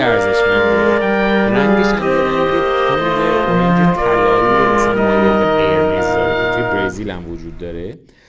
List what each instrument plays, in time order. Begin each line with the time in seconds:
0.00 cello A#3, trombone A#4, clarinet D5, oboe F5
0.53 cello G#3
1.00 cello G3, oboe G5
1.52 trombone G#4, oboe F5
1.98 cello C4, trombone G4, clarinet C5, oboe D#5
2.50 cello A#3
2.98 cello A3, trombone F4
3.47 cello F3
3.95 cello A#3, clarinet A#4, oboe D5
4.47 cello G#3
4.92 cello G3, trombone D#4, oboe D#5
5.43 cello D#3
5.92 cello A#2, oboe F5